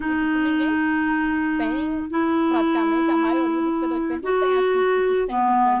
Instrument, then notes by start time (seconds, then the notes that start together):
clarinet
0.00 D#4
2.10 E4
4.22 F#4
5.28 B3